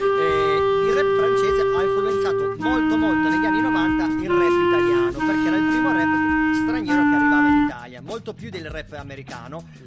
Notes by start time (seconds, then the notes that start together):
0.00 G4
2.58 D#4
4.25 F4
5.17 D#4
6.84 D4